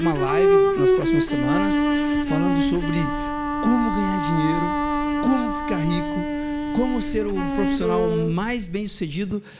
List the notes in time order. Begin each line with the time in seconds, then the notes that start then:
0.00 E4
0.16 F#4
0.27 G4
0.74 F#4
1.02 E4
1.29 D4
2.26 C#4
2.81 D4
7.34 C#4
7.81 A3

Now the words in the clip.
uma live nas próximas semanas, falando sobre como ganhar dinheiro, como ficar rico, como ser um profissional mais bem sucedido